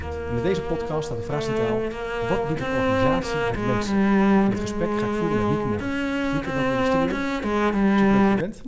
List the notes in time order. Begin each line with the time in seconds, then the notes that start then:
0.01 A#3
1.29 A3
1.91 A#3
2.60 C4
3.22 A#3
3.55 G#3
3.86 G3
4.55 G#3
5.79 C#4
6.45 C4
7.11 C#4
7.43 G#3
7.73 G3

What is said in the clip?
En in deze podcast staat de vraag centraal: wat doet een organisatie met mensen? En dat gesprek ga ik voeren met Mieke Moor. Mieke, welkom in de studio. Superleuk dat je er bent.